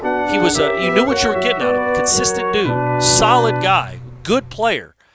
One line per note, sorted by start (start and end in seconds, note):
0.00 0.29 B3
0.00 0.54 D4
0.00 0.26 F#4
0.00 0.54 F#5
0.29 0.55 D4
0.29 0.53 G#4
0.53 0.80 C#4
0.53 1.07 G4
0.53 0.79 A#4
0.53 1.07 E5
0.80 1.07 B3
0.80 1.07 B4
1.07 1.33 A#3
1.07 2.66 F#4
1.07 1.59 C#5
1.07 1.33 F#5
1.34 1.59 F#3
1.34 1.60 E5
1.59 2.12 B3
1.59 2.11 B4
1.59 2.13 D5
2.11 2.64 F#3
2.11 2.64 A#4
2.11 2.64 C#5
2.64 3.70 B2
2.64 3.72 D4
2.64 3.70 F#4
2.64 3.70 B4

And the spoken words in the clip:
He was a. You knew what you were getting out of him. Consistent dude, solid guy, good player,